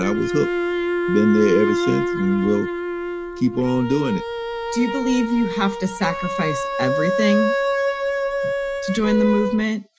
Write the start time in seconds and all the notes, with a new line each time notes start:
0.00 F4
3.63 A#4
6.01 C#5
9.02 B4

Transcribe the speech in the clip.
I was hooked. Been there ever since and will keep on doing it. Do you believe you have to sacrifice everything to join the movement?